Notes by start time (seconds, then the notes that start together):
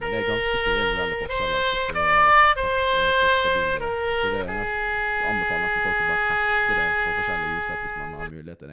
0.01 A#4
1.28 C5
1.94 D5
2.55 C5
3.79 A#4
4.47 G#4